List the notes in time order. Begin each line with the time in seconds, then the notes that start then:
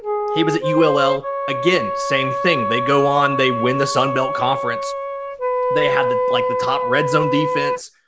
0.00 G#4
0.60 C5
1.20 C#5
5.38 B4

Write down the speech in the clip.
he was at ULL again. Same thing. They go on. They win the Sun Belt Conference. They had the like the top red zone defense